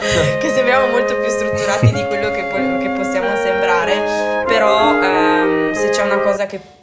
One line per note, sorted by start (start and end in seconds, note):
0.00 1.91 G#3
0.00 3.20 G#4
0.00 1.91 C5
0.00 1.92 D#5
1.91 2.55 C#4
1.91 4.15 C#5
1.91 3.20 F5
2.56 3.18 C4
3.18 3.80 A#3
3.18 3.83 A#4
3.18 3.81 G5
3.80 4.44 G#3
3.80 4.45 D#4
3.80 4.45 G#5
4.16 4.80 C5
4.45 4.78 C#4
4.45 4.61 F4
4.45 5.10 F5
4.64 4.77 G4
4.77 5.10 D4
4.77 5.40 G#4
4.77 5.74 A#4
5.10 5.74 D#4
5.10 6.37 D#5
5.40 5.72 G4
5.74 6.37 G#3
5.74 6.07 G#4
5.74 6.37 C5
6.08 6.37 G4